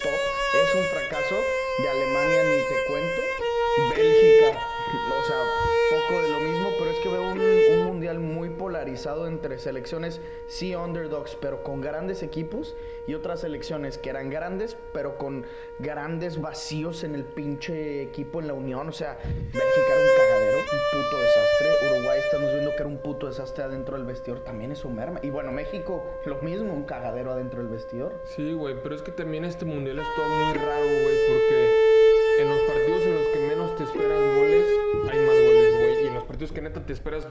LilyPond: \new Staff \with { instrumentName = "violin" } { \time 4/4 \tempo 4 = 53 cis''4 c''2 ais'8 a'8 | ais'2~ ais'8 a'8 ais'4~ | ais'1~ | ais'1~ |
ais'4~ ais'16 c''4 d''4.~ d''16~ | d''16 c''2.~ c''8.~ | c''2~ c''8 ais'8 a'4~ | a'2 gis'4 a'4 | }